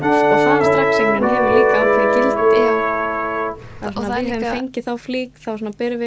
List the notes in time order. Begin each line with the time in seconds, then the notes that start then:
0.00 D4 A4 F#5
0.60 C#4 E4 E5
1.17 B3 F#4 B4 D5
1.50 A3
1.78 G#3 E4
2.35 A3 A4 C#5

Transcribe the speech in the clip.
og það strax einhvern veginn hefur líka ákveði gildi. Já, Það er svona, það er við líka- hefum fengið þá flík, þá svona byrjum við